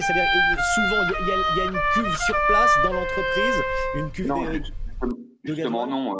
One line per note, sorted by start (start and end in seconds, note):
0.00 0.56 G5
0.56 1.12 F5
1.12 1.71 D#5
1.73 2.02 D5
2.02 2.17 D#5
2.19 2.32 F5
2.32 2.90 D5
2.90 4.08 C5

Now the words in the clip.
C'est-à-dire euh, souvent il y, y, y, a une cuve sur place dans l'entreprise, une cuve. Non, des... Justement, non.